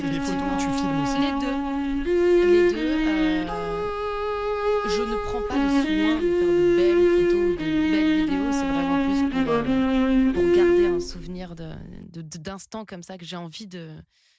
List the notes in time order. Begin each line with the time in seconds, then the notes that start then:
0.00 C#4
2.05 F4
2.75 D#4
3.48 G#4
5.52 C#4
5.83 D#4
6.18 F4
7.59 D#4
8.27 C#4
9.31 C4
9.46 A#3
9.65 C4
10.34 F4